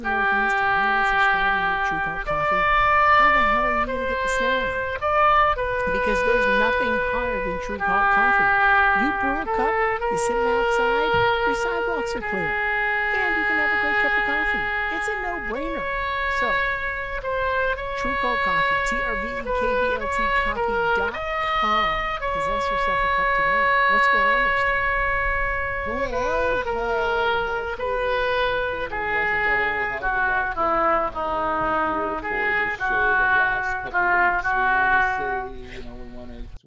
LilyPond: \new Staff \with { instrumentName = "oboe" } { \time 4/4 \tempo 4 = 54 g'2 d''4. c''8~ | c''8 d''8 b'2 g'4~ | g'8 a'8 ais'2 gis'4~ | gis'2 cis''4. c''8 |
cis''4. b'8 cis''8 ais'8 dis''4 | cis''2.~ cis''8 b'8 | ais'4 b'4 gis'4 fis'8 e'8 | dis'4 gis'8 fis'4 f'8 fis'4 | }